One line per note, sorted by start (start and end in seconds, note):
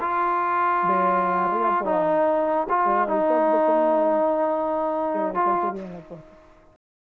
0.00 1.84 F4
1.84 2.67 D#4
2.69 3.08 F4
3.08 5.34 D#4
5.34 5.75 F4